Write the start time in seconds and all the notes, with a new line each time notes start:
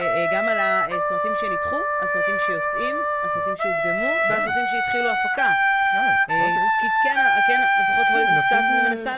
0.00 E5
0.90 D5
3.58 E5
4.47 F#5
5.37 G5
6.28 A5
7.15 G5